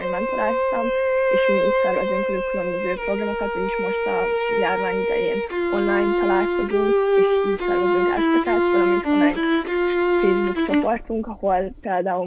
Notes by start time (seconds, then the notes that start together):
0.00 C5
2.96 A#4
5.50 F4
6.69 G4
7.59 F4
8.16 E4
8.45 F4
9.04 D4
9.35 E4
9.66 F4
10.55 E4
10.68 D4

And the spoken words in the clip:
egy mentoráltam, és mi is szervezünk velük különböző programokat, vagyis most a járvány idején online találkozunk, és így szervezünk esteket, valamint van egy Facebook csoportunk, ahol például